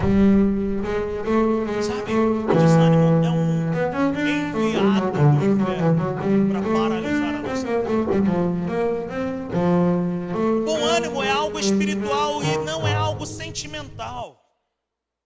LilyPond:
\new Staff \with { instrumentName = "double bass" } { \time 4/4 \tempo 4 = 145 g2 gis4 a4 | gis4 a4 e2~ | e4 b8 cis'8 d'4 a8 g8 | fis8 d8 g8 fis8 e8 fis8 g4 |
a4 d'4 c'8 ais8 a8 g8 | f4 ais4 c'4 f4~ | f4 a4 ais4 gis4 | g4 gis4 dis4 gis,4 | }